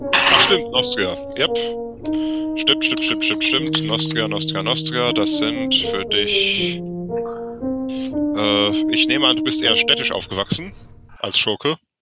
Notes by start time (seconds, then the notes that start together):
0.00 C#4
0.47 A#3
0.75 B3
0.98 C#4
1.47 A#3
2.03 D#4
3.55 D#3
5.07 D#4
5.31 D4
5.54 C4
5.83 A#3
6.07 G#3
6.31 G3
6.58 F3
7.08 A#3
7.60 C4
8.12 D4
8.62 D#4
9.64 A#3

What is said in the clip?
Ach, stimmt, Nostria. Yep. Stimmt, stimmt, stimmt, stimmt, stimmt. Nostria, Nostria, Nostria. Das sind für dich. Äh, ich nehme an, du bist eher städtisch aufgewachsen als Schurke.